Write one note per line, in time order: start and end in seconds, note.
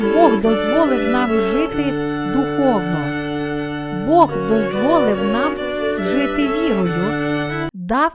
0.00 0.41 G3
0.00 0.40 C#4
0.00 0.42 E4
0.00 0.39 A4
0.41 0.84 F#3
0.41 1.27 D4
0.41 0.85 A4
0.41 0.82 D5
0.82 1.27 G3
0.82 1.28 B4
0.82 1.68 E5
1.27 1.69 A3
1.27 1.70 C#4
1.27 4.28 A4
1.70 4.27 D3
1.70 4.28 D4
1.70 4.49 F#5
4.28 4.71 A#3
4.28 4.71 C#4
4.28 6.00 F#4
4.49 4.71 C#5
4.71 5.14 B3
4.71 5.16 B3
4.71 5.12 D5
5.12 5.59 A#3
5.12 5.56 C#4
5.12 5.55 C#5
5.56 5.78 B3
5.56 6.42 D4
5.56 5.97 D5
5.78 6.00 A3
5.97 6.44 G3
5.97 6.83 E5
6.03 6.38 B4
6.38 6.86 A3
6.38 6.87 C#4
6.38 7.67 A4
6.85 7.69 D3
6.85 7.50 D4
6.85 7.69 F#5
7.50 7.69 E4